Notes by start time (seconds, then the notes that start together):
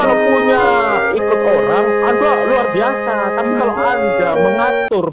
0.00 C4 D#4 G#4 D#5
0.56 C#4 F4 F5
0.86 G4 A#4
1.13 G#3 G#4 C5 D#5
3.75 C#4 C#5 F5
4.32 A#3 A#4 G5